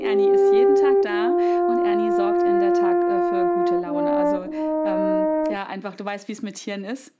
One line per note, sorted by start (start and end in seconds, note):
0.00 1.08 G4
1.08 3.85 F4
3.85 4.40 D4
4.44 5.56 D#4